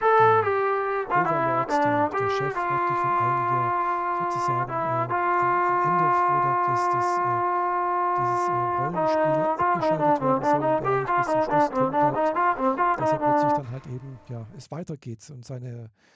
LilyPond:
\new Staff \with { instrumentName = "trombone" } { \time 4/4 \tempo 4 = 141 a'4 g'4. f'8 e'4 | d'4 g'4 f'2~ | f'2. e'4 | f'1~ |
f'1~ | f'4 dis'4. f'8 dis'8 d'8 | c'8 d'8 dis'8 g'8 f'8 dis'8 d'8 c'8 | d'8 dis'8 f'8 c'8 f'8 dis'8 d'4 | }